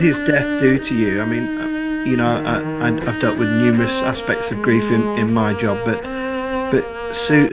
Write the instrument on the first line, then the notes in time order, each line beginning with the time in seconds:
cello
0.00 D4
0.77 D#4
2.25 D#3
3.05 D#4
3.37 D4
3.76 C4
4.14 A#3
4.53 G#3
5.28 A#3
6.03 C4
6.75 A#3